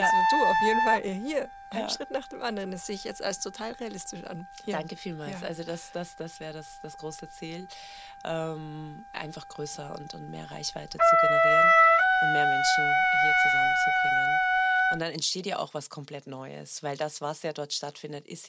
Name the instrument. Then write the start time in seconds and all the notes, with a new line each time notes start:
trumpet
0.00 A5
0.98 G5
10.99 E5
11.98 F#5